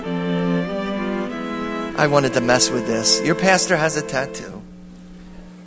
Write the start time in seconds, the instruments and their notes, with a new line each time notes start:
0.00 cello F3, viola C4, violin A4 D5
0.66 cello G3, viola B3, violin G4
0.97 violin F4
1.28 cello G#3, violin E4 E5
1.93 cello A3, viola A3, violin C5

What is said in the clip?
I wanted to mess with this. Your pastor has a tattoo.